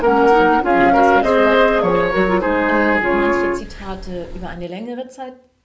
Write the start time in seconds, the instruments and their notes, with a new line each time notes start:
0.00 bassoon A#3, clarinet C#4, oboe A#4, flute F#5
0.31 clarinet D#4
0.61 bassoon C#4, clarinet F4, oboe G#4, flute F5
0.92 clarinet F#4, oboe A#4
1.22 bassoon C4, clarinet G#4, oboe C5, flute D#5
1.82 bassoon F3, flute C#5, oboe C#5
2.11 bassoon F#3, clarinet F#4, flute A#4
2.27 clarinet F4
2.40 bassoon G#3, clarinet D#4, oboe G#4, flute C5
3.00 bassoon C#3, clarinet F4, flute C#5